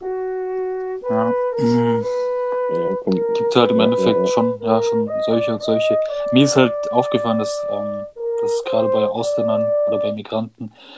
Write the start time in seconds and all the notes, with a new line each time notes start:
0.01 F#4
1.02 B4
1.53 A#4
2.02 B4
3.06 A#4
3.55 B4
4.60 A#4
5.07 D#5
5.32 D5
5.59 D#5
6.09 D5
8.16 A#4
8.64 C5
9.16 D5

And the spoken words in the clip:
Ja. Mhm. Ja, komm, gibt halt im Ja, Endeffekt ja, ja. schon, ja, schon solche und solche. Mir ist halt aufgefallen, dass, ähm, dass gerade bei Ausländern oder bei Migranten,